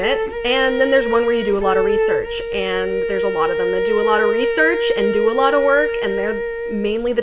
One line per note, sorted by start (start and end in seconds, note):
0.00 0.30 A4
0.30 1.58 A#4
1.60 2.23 A4
2.23 7.18 A#4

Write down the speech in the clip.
it, and then there's one where you do a lot of research. And there's a lot of them that do a lot of research and do a lot of work, and they're mainly the